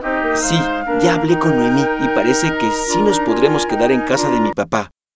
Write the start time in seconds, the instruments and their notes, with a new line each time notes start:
0.00 bassoon C4, clarinet D#4, oboe G4, flute D#5
0.22 bassoon A#3
0.41 bassoon G#3, oboe C5, flute F5
0.84 bassoon A#3, clarinet D4, oboe A#4
1.25 bassoon D#3, clarinet D#4, flute G5
2.44 bassoon D#4
2.53 flute A#5
2.86 bassoon D4, clarinet F4
3.09 clarinet D#4
3.28 clarinet F4, flute G#5
3.67 bassoon D#4, clarinet D#4, flute G5
3.88 flute G#5
4.13 bassoon D4, clarinet F4, flute A#5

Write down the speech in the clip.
Sí, ya hablé con Noemí y parece que sí nos podremos quedar en casa de mi papá.